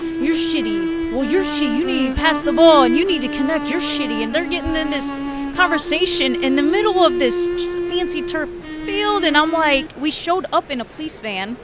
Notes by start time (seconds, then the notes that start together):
0.00 E4
1.19 D4
1.82 C4
2.15 D4
2.42 E4
3.08 D4
4.30 C#4
5.54 D4
5.83 F4
8.63 D#4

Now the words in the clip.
you're shitty. Well, you're shitty. You need to pass the ball, and you need to connect. You're shitty, and they're getting in this conversation in the middle of this fancy turf field, and I'm like, we showed up in a police van.